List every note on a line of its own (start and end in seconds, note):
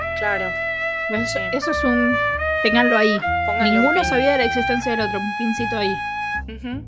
0.00 1.60 E5
1.61 2.38 D5
2.38 3.18 D#5
3.21 4.00 F5
4.00 4.80 G5
4.81 6.41 G#5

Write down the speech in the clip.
Claro, Eso, Sí. eso es un... Ténganlo ahí. Pónganle Ninguno sabía de la existencia del otro, un pincito ahí.